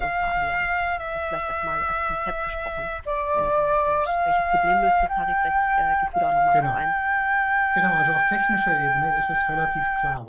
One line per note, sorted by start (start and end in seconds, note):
0.00 0.98 F5
0.98 3.02 E5
3.05 4.06 D5
4.06 5.08 F5
5.08 6.10 G5
6.13 6.61 F5
6.61 10.17 G5